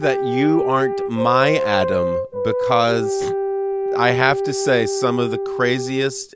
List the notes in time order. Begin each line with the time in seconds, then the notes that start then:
0.00 G4
1.16 C5
2.32 B4
2.86 G4